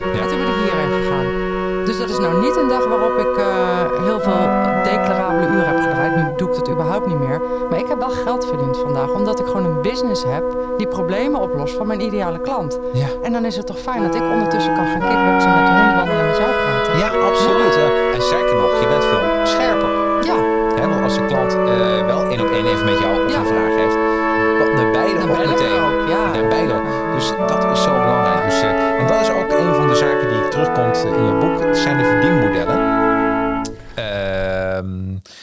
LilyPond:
<<
  \new Staff \with { instrumentName = "flute" } { \time 4/4 \tempo 4 = 57 cis''2 dis''2 | e''4 g''4 fis''2~ | fis''1~ | fis''4~ fis''16 gis''4 fis''4 e''8.~ |
e''4~ e''16 d''4 e''8 d''8 cis''8.~ | cis''16 d''4 b'4 cis''4.~ cis''16 | b'4 cis''4 d''4 e''4 | d''8 cis''8 b'8 a'8 b'4 a'4 | }
  \new Staff \with { instrumentName = "oboe" } { \time 4/4 ais'2 b'2~ | b'1~ | b'1~ | b'2~ b'16 ais'4 b'8.~ |
b'16 cis''4 b'2 a'8.~ | a'4~ a'16 b'4 a'4.~ a'16 | b'4 a'2.~ | a'2 gis'4 e'4 | }
  \new Staff \with { instrumentName = "clarinet" } { \time 4/4 fis'1 | b4 e'4 dis'2~ | dis'1~ | dis'4~ dis'16 e'8 dis'8 cis'4 gis'8.~ |
gis'16 fis'2 e'4.~ e'16~ | e'16 fis'4 e'2~ e'8.~ | e'2 a8 b8 cis'8 a8 | fis'4 b8 cis'8 d'4 cis'4 | }
  \new Staff \with { instrumentName = "bassoon" } { \time 4/4 fis2 b2 | g8 fis8 e4 b2~ | b1~ | b4~ b16 e4 fis4 gis8.~ |
gis16 ais4 b8 a8 gis4 a8 g16~ | g16 fis4 gis4 a4.~ a16 | gis4 a8 gis8 fis4 cis4 | d4 e2 a,4 | }
>>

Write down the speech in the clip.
Ja. En toen ben ik hierheen gegaan. Dus dat is nou niet een dag waarop ik eh, heel veel declarabele uren heb gedraaid. Nu doe ik dat überhaupt niet meer. Maar ik heb wel geld verdiend vandaag. Omdat ik gewoon een business heb die problemen oplost van mijn ideale klant. Ja. En dan is het toch fijn dat ik ondertussen kan gaan kickboksen met de hond wandelen en met jou praten. Ja, absoluut. Ja. Eh, En sterker nog, je bent veel scherper. Ja, Want als de klant eh, wel één op één even met jou of Ja. een vraag heeft, de beide Dan ook meteen. ook, ja, dan dan beide ook. ja. Dus dat is zo belangrijk. Ja. Dus, eh, en dat is ook een van de zaken die terugkomt eh, in jouw boek, zijn de verdienmodellen. Ehm,